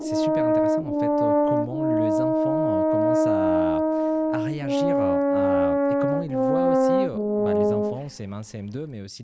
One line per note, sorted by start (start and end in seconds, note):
0.00 0.83 D#4
0.85 1.69 D4
1.69 4.59 D#4
4.59 6.26 C#4
6.27 7.10 C4
7.13 7.96 G#3